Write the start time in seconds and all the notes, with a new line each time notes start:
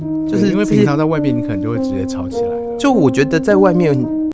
0.00 D#4
1.14 D4
1.73 C4
2.31 A#3
2.90 C4
3.49 D4
4.01 D#4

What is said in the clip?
就是因为平常在外面你可能就会直接吵起来了。就我觉得在外面